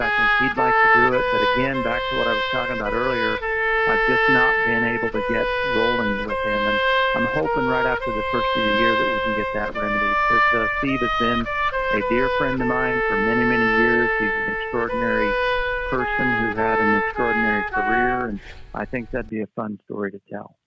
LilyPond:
\new Staff \with { instrumentName = "oboe" } { \time 4/4 \tempo 4 = 105 gis'4 a'4 b'4 c''4~ | c''4 b'4 a'2~ | a'4 b'2 c''4~ | c''4 ais'4 c''2~ |
c''4 d''2 dis''4 | d''8 c''8 b'4 a'2~ | a'2 b'2 | gis'4 a'4 gis'4 fis'4 | }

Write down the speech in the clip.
I think he'd like to do it. But again, back to what I was talking about earlier, I've just not been able to get rolling with him. And I'm hoping right after the first of the year that we can get that remedied because uh, Steve has been a dear friend of mine for many, many years. He's an extraordinary person who had an extraordinary career. And I think that'd be a fun story to tell.